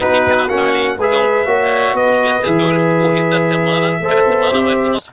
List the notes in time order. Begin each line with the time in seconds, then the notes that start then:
0.00 B3 D#4 F#4 B4
0.48 A#3 C#4 F#5
0.97 G#3 G#4 B4 E5
1.46 A#3 F#4 C#5
1.93 B3 B4 D#5
2.42 E3 G#4 E5
4.01 A3 A4 C5
4.26 B3
4.51 C4 G4